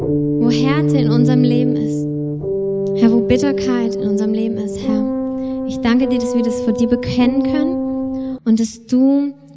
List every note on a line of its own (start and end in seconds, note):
0.00 2.40 D3
2.41 4.81 G3
4.82 5.99 C4
5.99 7.19 B3
7.21 8.38 C4